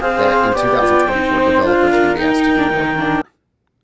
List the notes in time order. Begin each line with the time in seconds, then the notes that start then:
0.00 C4 G#4 C5 F5
0.52 B3 G4 D5 G5
0.80 F4
1.08 C4 D#4 C5
1.62 D4 F4 F5
1.91 A#4
2.16 D#4 G5
2.56 D4
2.69 D#3 D#4
2.98 D4